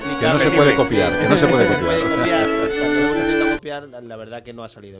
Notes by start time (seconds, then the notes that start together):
0.00 A#3 C#4 C#5 F#5
0.90 B3 D4 B4 G5
1.36 F#5
1.80 C#4 E4 E5
2.24 A4
2.69 D4 F#5
3.12 E4 G5